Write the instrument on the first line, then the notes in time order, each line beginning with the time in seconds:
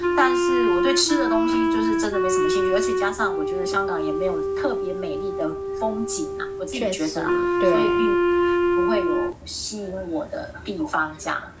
clarinet
0.00 F4
1.05 E4
2.10 F#4
3.12 G4
7.25 F4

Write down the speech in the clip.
但是我对吃的东西就是真的没什么兴趣，而且加上我觉得香港也没有特别美丽的风景啊，我自己觉得啊，对，所以并不会有吸引我的地方这样。